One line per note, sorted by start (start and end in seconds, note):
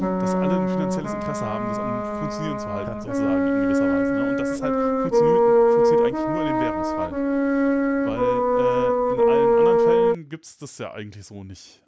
0.00 1.02 F#3
1.03 3.06 G#3
3.06 4.58 C#4
4.59 5.10 C4
5.10 6.11 A#3
6.11 7.10 D#4
7.10 8.11 C#4
8.15 9.16 B3
9.16 10.15 A#3